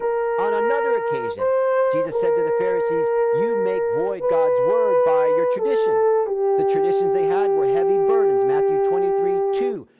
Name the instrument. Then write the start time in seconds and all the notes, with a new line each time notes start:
horn
0.00 A#4
1.38 C5
2.11 A#4
4.20 B4
5.58 A4
6.26 G4